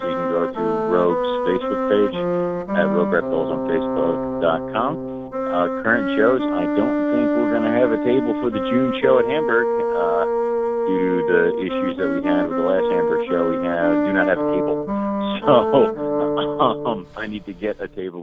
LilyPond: \new Staff \with { instrumentName = "bassoon" } { \time 4/4 \tempo 4 = 113 c'4 a4 b4 c'4 | f4 g4 c2~ | c2 c'4 cis'4 | d'1 |
c'4 ais2.~ | ais2 c'8 cis'8 d'8 c'8 | ais4 c'4 d'4 d4 | g4 a4 d2 | }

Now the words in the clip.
you can go to Rogue's Facebook page at Rogue Reptiles on. Uh, current shows, I don't think we're going to have a table for the June show at Hamburg uh, due to the issues that we had with the last Hamburg show. We have do not have a table, so um, I need to get a table.